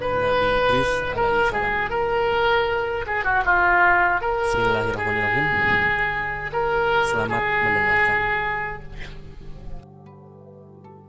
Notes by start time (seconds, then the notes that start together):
0.00 B4
1.15 A#4
1.52 G#4
1.90 A#4
3.06 G#4
3.24 F#4
3.44 F4
4.21 A#4
4.97 G#4
6.52 A#4
7.29 G#4